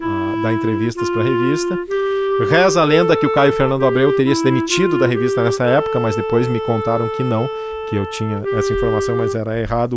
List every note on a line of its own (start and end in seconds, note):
0.00 0.93 E4
0.94 1.87 F4
1.87 2.80 G4
2.80 3.74 A4
3.77 4.23 G4
4.23 4.68 E4
4.68 5.12 F4
5.12 5.59 G4
5.62 8.42 A4
8.42 9.36 G4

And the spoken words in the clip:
a dar entrevistas para a revista. Reza a lenda que o Caio Fernando Abreu teria se demitido da revista nessa época, mas depois me contaram que não, que eu tinha essa informação, mas era errado.